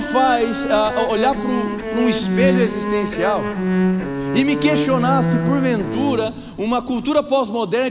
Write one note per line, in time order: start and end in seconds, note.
0.00 0.41 D4
0.41 0.85 C#4
0.88 1.10 B3
1.10 1.33 A3
1.34 1.79 G#3
1.80 2.21 A3
2.21 2.66 F#3
2.67 3.12 G#3
3.14 3.36 A3
3.36 3.55 G#3
3.55 4.00 F#3
4.03 4.46 C#3
4.46 4.88 D3
4.88 5.78 E3
5.82 6.27 A2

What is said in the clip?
faz uh, olhar para um espelho existencial e me questionar se porventura uma cultura pós-moderna